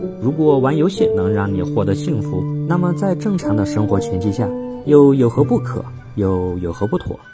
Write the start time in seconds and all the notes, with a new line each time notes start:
0.00 F#3
0.44 G3
0.96 A3
1.43 D3
3.42 D4
3.88 A#3
4.36 B3
4.84 F#3
5.35 B2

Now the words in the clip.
如果玩游戏能让你获得幸福，那么在正常的生活前提下，又有何不可？又有何不妥？